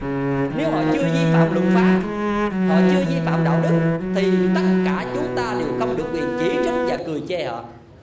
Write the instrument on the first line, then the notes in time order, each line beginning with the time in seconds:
cello
0.00 C#3
0.50 D#3
1.01 E3
1.51 F#3
2.01 G#3
2.50 F#3
3.03 E3
4.00 F#3
4.97 B2
6.00 B3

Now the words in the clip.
Nếu họ chưa vi phạm luật pháp, họ chưa vi phạm đạo đức, thì tất cả chúng ta đều không được quyền chỉ trích và cười chê họ.